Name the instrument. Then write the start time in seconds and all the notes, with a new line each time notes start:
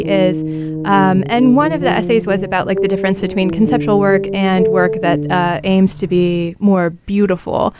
tuba
0.00 D#3
0.89 D3
1.11 C#3
1.34 D3
1.60 E3
1.79 F3
2.27 F#3
2.73 G3
3.19 F#3
3.40 E3
3.64 D3
4.06 G3
4.56 A3
5.02 D3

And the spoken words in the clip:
is. Um, and one of the essays was about like the difference between conceptual work and work that uh, aims to be more beautiful.